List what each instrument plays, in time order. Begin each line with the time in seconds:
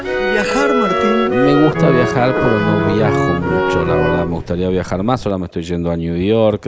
0.00 double bass D#4, horn F#4, clarinet B4, oboe F#5
0.45 double bass G#3, horn G#4, oboe E5
0.88 double bass A#3, horn F#4, clarinet C#5
1.29 double bass B3, clarinet B4, oboe D#5
1.52 clarinet A#4
1.73 double bass E3, horn E4, clarinet G#4, oboe C#5
1.97 double bass F#3
2.14 double bass G#3, horn D#4, oboe B4
2.39 double bass F#3
2.60 double bass E3, horn E4
2.81 double bass D#3
2.99 double bass C#3, horn F4, oboe C#5
3.41 double bass F#3, horn C#4, clarinet F#4, oboe A#4
3.85 double bass B2, horn D4, oboe B4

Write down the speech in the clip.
Y viajar, Martín, Me gusta viajar, pero no viajo mucho, la verdad. Me gustaría viajar más. Ahora me estoy yendo a New York.